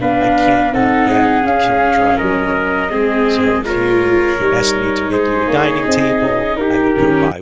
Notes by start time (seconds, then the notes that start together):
0.00 B3 D4 B4 F5
0.72 C4 D#4 A4 F#5
1.08 G#4
1.43 C#4 F5
2.17 F#3 A#4 D#5
2.89 G#3 C4 G#4
3.65 F4 A#4 C#5
4.39 G3 D#4
5.10 G#3 G#4 C5
5.47 A#3 C#5
5.86 C4 D#5
6.22 C#4
6.56 D#4 G4 A#4
6.96 D#3 C#4